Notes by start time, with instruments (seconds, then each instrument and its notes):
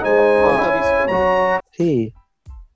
0.00 tuba G#3, trombone D#4, horn C5, trumpet G#5
0.57 tuba C#4, trombone E4, horn C#5
1.07 tuba F#3, trombone F#4, trumpet A#5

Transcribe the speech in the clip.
Non capisco come. Sì,